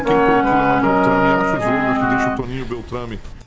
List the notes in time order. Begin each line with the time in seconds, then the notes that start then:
0.00 A#3 C#4 C#5 F#5
0.42 G#3 B4
0.82 F#3 A#4 D#5
1.59 G#3 C4 G#4
2.00 F#4